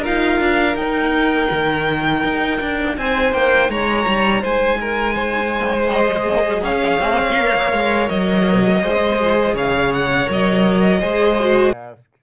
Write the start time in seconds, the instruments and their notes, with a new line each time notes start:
0.00 viola F4, violin A#4 F5
0.06 cello D#4
0.39 cello D4
0.74 viola D#4, cello D#4, violin G5
1.50 cello D#3
2.23 cello D#4
2.60 cello D4
2.97 cello C4, violin C5 G#5
3.32 cello A#3, violin G5
3.69 cello G#3, violin C#5 A#5
4.07 cello G3
4.41 cello G#3, violin C5 G#5
4.80 violin A#4
5.14 violin C5
5.86 viola G#4, violin D#5
6.62 cello C#4, violin C#5 F5
7.00 cello C4
7.35 cello A#3, viola A#4
7.72 cello G#3
8.08 cello F#3, violin D#5
8.82 cello G#3, viola G#4, violin C5
9.54 cello C#3, violin C#5 F5
9.93 violin F#5
10.25 cello F#3, viola A#4
10.32 violin D#5
11.00 cello G#3, viola G#4, violin C5
11.40 viola F#4